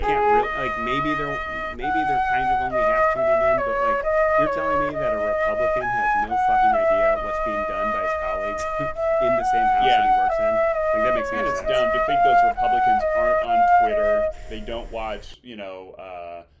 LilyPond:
\new Staff \with { instrumentName = "flute" } { \time 4/4 \tempo 4 = 134 gis'4 dis''2. | fis''2 dis''4 e''4 | cis''4 dis''4 cis''4 dis''4~ | dis''4 gis''4 fis''4 e''4 |
dis''1 | e''4 fis''2 e''4 | dis''4 cis''4 dis''4 f''4 | fis''4 dis''4 f''4 dis''4 | }